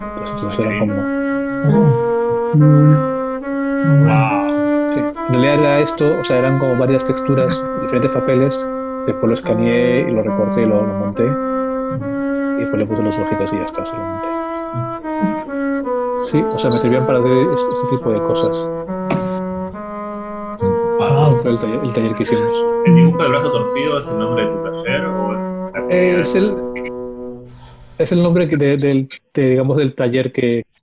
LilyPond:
\new Staff \with { instrumentName = "bassoon" } { \time 4/4 \tempo 4 = 70 gis4 cis'4 ais4 c'4 | cis'4 d'4 e'4 f'4 | c'2. f4 | g4 c'4 cis'4 dis'4 |
e'4. dis'8 cis'8 b8 a4 | b4 e4 fis4 gis4 | ais4 gis4 ais4 b4 | e4 fis4 b,2 | }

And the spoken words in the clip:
Entonces, entonces eran como... Oh, Muy buena. muy bueno. Wow. Sí, en realidad era esto, o sea, eran como varias texturas, diferentes papeles, después lo escaneé y lo recorté y lo, lo monté, y después le puse los ojitos y ya está, solamente. Sí, o sea, me servían para hacer este, tipo de cosas. Wow. Ese fue el taller, el taller que hicimos. ¿El dibujo del brazo torcido es el nombre de tu taller o es la actividad? Es el, es el nombre que de- del, de, digamos, del taller que...